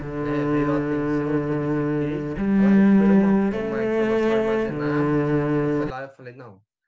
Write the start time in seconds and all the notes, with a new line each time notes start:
0.00 D3
2.37 G3
3.51 A3
4.69 D3